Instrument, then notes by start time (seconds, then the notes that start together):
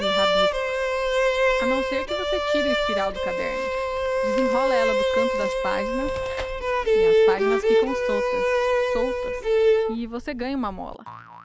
violin
0.00 D5
0.52 C5
2.07 D5
3.14 C5
6.60 B4
6.85 A4
7.38 G4
7.62 A4
7.86 B4
9.43 A4